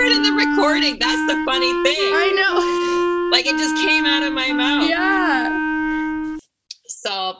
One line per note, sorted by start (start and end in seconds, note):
0.00 0.96 D4
0.99 1.48 D#4
1.50 1.95 F4
1.95 2.44 G4
2.47 3.43 F4
3.43 4.41 D#4
4.45 4.92 D4
4.92 6.39 D#4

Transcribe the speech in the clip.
it in the recording. That's the funny thing. I know. like it just came out of my mouth. Yeah. So,